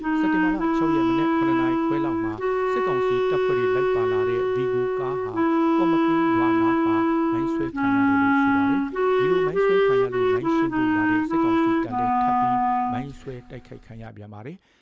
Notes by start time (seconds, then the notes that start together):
0.00 D#4
0.57 E4
2.38 F#4
5.33 E4
7.72 C#4
8.91 F#4
9.52 G4
10.09 F#4
10.41 E4
10.68 D#4
11.27 E4
11.87 B3